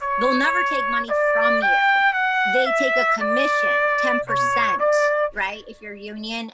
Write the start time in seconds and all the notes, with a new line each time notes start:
0.00 C#5
1.09 D5
1.61 G5
2.13 F#5
2.65 E5
3.20 D5
4.27 C#5
4.79 D5